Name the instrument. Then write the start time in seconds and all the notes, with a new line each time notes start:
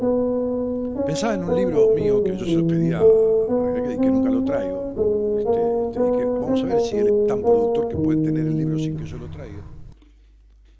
tuba
0.00 B3
0.95 C#4
1.47 B3
1.73 A3
1.99 G#3
2.22 F#3
2.45 E3
2.99 A3
3.48 B3
3.98 C4
4.45 C#4
4.96 G#3
5.45 A#3
5.96 B3
6.47 C4
6.69 A#3
6.91 G#3
7.43 A#3
7.93 D#3